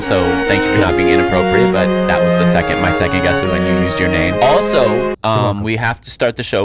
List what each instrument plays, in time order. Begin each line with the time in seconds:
0.00 cello A#3, viola C#4, violin A#4 F#5
0.45 cello C4, viola D#4
0.86 cello C#4, viola F4, violin G#4 F5
1.31 cello F#3, viola F#4, violin A#4
1.72 viola G#4, violin C5 D#5
2.16 cello F3
2.58 cello D#3, violin C#5 F5
3.01 cello C#3, violin F#5
3.43 cello F#3, viola A#4, violin D#5
3.88 cello D#3
4.30 cello G#3, viola G#4, violin C5
4.75 viola F#4